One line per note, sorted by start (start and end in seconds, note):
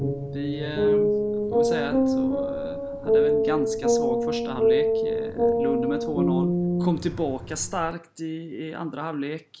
0.00 0.75 C#3
0.75 1.51 G#3
1.51 1.90 A#3
1.91 2.29 C4
2.29 3.06 C#4
3.06 3.83 A3
3.83 4.58 A#3
4.58 5.35 A3
5.37 6.14 A#3
6.14 6.91 F3